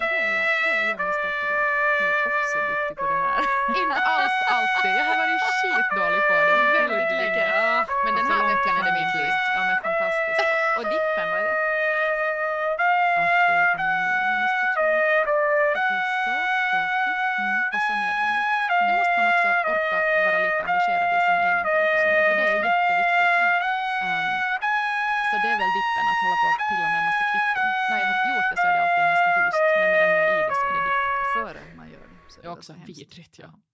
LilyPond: \new Staff \with { instrumentName = "trumpet" } { \time 4/4 \tempo 4 = 61 e''4 d''2 cis''4 | fis''2 d''4 e''4 | cis''4 fis''4 e''4 dis''4~ | dis''4 f''4 fis''4 dis''8 d''8 |
fis''2 gis''4 f''4 | dis''4 f''4 dis''4 f''4 | fis''4 gis''4 ais''4 gis''4 | fis''4 f''4 dis''4 cis''4 | }